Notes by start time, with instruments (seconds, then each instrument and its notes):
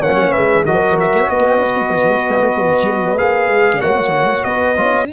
0.00 tuba A#3, trombone C#4, horn C#5, trumpet F#5
0.32 tuba G#3, horn B4, trumpet E5
0.65 tuba F#3, trombone F#4, horn A#4, trumpet D#5
0.99 trumpet E5
1.29 tuba B3, horn B4, trumpet D#5
3.17 tuba A#3, trombone G#4, trumpet F5
3.47 tuba G#3
3.80 tuba A#3, trombone F#4, horn C#5, trumpet F#5
4.44 tuba B3, horn B4, trumpet D#5
4.76 trombone F4, horn C#5